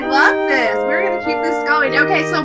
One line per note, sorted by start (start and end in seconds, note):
0.00 0.62 D#4
0.00 1.22 D#4
0.00 0.60 G4
0.00 0.61 G5
0.60 1.23 G#3
0.60 1.22 C5
0.60 1.84 F5
1.22 1.84 A#3
1.22 1.83 D4
1.22 2.43 A#4
1.84 2.43 D#3
1.84 2.43 G4
1.84 2.43 D#5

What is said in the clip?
love this. We're going to keep this going. Okay, so